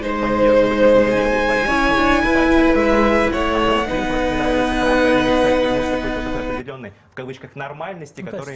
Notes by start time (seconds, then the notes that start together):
0.00 G#3 D#4 C5
1.10 G#5
1.66 C#4 E4 C#5
1.96 D4
2.23 E4 B4
2.74 G#3 E5
3.32 A3 C#5 F#5
3.85 B3 D#4 B4